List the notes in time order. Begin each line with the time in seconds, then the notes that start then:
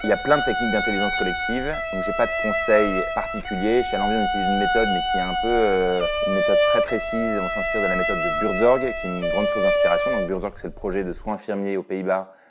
0.00 F#5
1.72 E5
3.43 F#5
6.00 D5
6.87 E5
9.21 D5